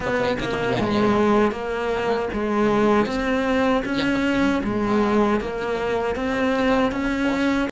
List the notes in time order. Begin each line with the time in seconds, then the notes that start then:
0.00 B3
0.39 A#3
0.78 G#3
1.51 A#3
2.33 G#3
3.06 C4
3.85 C#4
4.63 G#3
5.40 A#3
6.15 C4
6.91 C#4